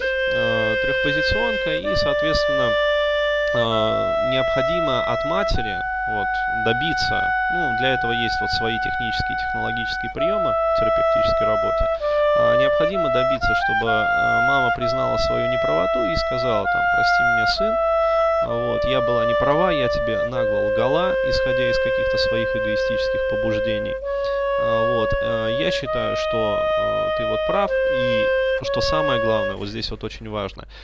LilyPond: \new Staff \with { instrumentName = "clarinet" } { \time 4/4 \tempo 4 = 65 c''2 d''2 | e''2 fis''2~ | fis''2. e''4~ | e''4 d''4 e''8 f''16 g''16 f''4 |
e''2 f''4 e''4 | d''2 c''2~ | c''2 cis''2 | dis''2 c''4 cis''4 | }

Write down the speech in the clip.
Трехпозиционка и, соответственно, необходимо от матери вот, добиться, ну, для этого есть вот свои технические, технологические приемы в терапевтической работе, а, необходимо добиться, чтобы а, мама признала свою неправоту и сказала там, прости меня, сын, вот, я была не права, я тебе нагло лгала, исходя из каких-то своих эгоистических побуждений. А, вот, э, я считаю, что э, ты вот прав, и что самое главное, вот здесь вот очень важно,